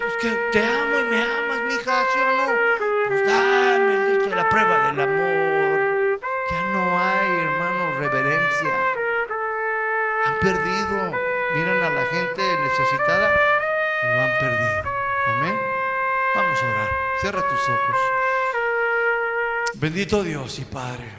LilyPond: \new Staff \with { instrumentName = "trumpet" } { \time 4/4 \tempo 4 = 97 ais'2. c''4 | ais'8 gis'8 g'2 a'4 | g'2 c''2~ | c''4 d''4 c''8 ais'8 a'4~ |
a'2 b'2 | c''4 d''4 dis''2 | cis''4 c''2. | cis''4 c''4 ais'2 | }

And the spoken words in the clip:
pues que te amo y me amas, mija, ¿sí o no? Pues dame el disco de la prueba del amor. Ya no hay, hermano, reverencia. Han perdido. Miran a la gente necesitada y lo han perdido. Amén. Vamos a orar. Cierra tus ojos. Bendito Dios y Padre,